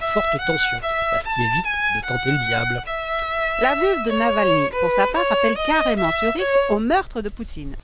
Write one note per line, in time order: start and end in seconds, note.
0.00 0.38 E5
0.38 0.79 F#5
0.82 1.23 E5
1.24 1.64 A5
1.64 2.02 G#5
2.02 2.85 F#5
2.86 4.09 E5
4.09 4.70 C#5
4.72 5.13 B4
5.14 5.55 C#5
5.55 5.96 D#5
5.97 6.38 E5
6.38 6.80 C#5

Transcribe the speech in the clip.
forte tension, parce qu'il évite de tenter le diable. La veuve de Navalny, pour sa part, appelle carrément sur X au meurtre de Poutine.